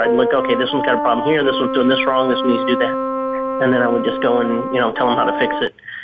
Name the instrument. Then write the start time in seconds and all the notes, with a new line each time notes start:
trombone
0.00 A#3
0.35 C4
0.67 D4
1.42 C4
4.94 D4